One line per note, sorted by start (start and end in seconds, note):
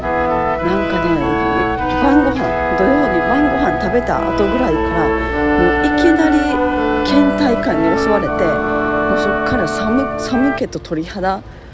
0.00 0.59 E3
0.00 0.59 B3
0.00 0.28 G#4
0.00 1.18 E5
0.28 0.57 A4
0.57 1.19 G#3
0.57 1.77 E4
0.57 1.16 B4
1.18 1.77 A3
1.18 1.78 C#5
1.18 2.36 F#5
1.77 2.35 B3
1.77 2.35 D#4
1.77 2.08 B4
2.09 2.35 F#4
2.35 4.12 E3
2.35 4.13 B3
2.35 4.11 G#4
2.35 4.73 E5
4.11 4.71 G#3
4.11 5.29 E4
4.11 4.70 B4
4.70 5.29 A3
4.70 6.47 A4
4.70 5.31 C#5
5.29 5.88 D3
5.29 7.64 D4
5.29 7.08 F#5
5.90 6.18 D4
6.18 6.48 C#4
6.47 6.74 B3
6.47 7.64 B4
6.74 7.04 A3
7.07 7.66 G3
7.07 7.94 E5
7.65 8.23 A3
7.65 8.24 C#4
7.65 8.24 A4
7.94 10.30 D5
8.23 10.59 D3
8.23 10.59 A3
8.23 10.30 F#4
10.31 10.59 G4
10.31 10.59 E5